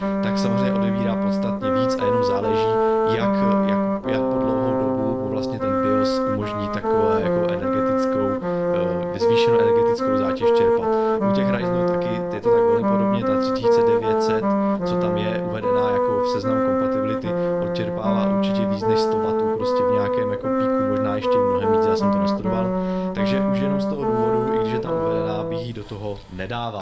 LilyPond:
\new Staff \with { instrumentName = "bassoon" } { \time 4/4 \tempo 4 = 75 g2 c'8 b8 a4 | g4 c2 c'4 | gis8 a8 f8 c'4 f4 ais8~ | ais8 c'8 ais8 a8 g8 f4 ais8 |
g8 c'8 ais8 a8 g8 f4 b8~ | b8 c'4 f4 g4 a8~ | a8 b4 c'4 b8 a8 g8 | fis4 g4 a4 e4 | }